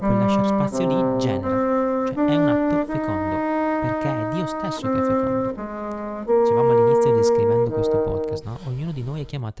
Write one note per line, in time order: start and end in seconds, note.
0.00 0.70 G3
0.70 1.42 C3
1.42 2.13 C4
2.15 2.86 D4
2.87 4.81 D#4
4.81 5.53 C4
5.56 6.26 G#3
6.26 7.68 A#3
7.68 8.39 D#3